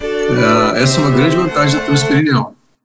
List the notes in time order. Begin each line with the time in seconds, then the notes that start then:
0.00 D4 F#4 A4 D5
0.35 B4
0.74 C4 G4 C5 E5
1.12 B3
1.30 C4
1.47 A3 A4 F#5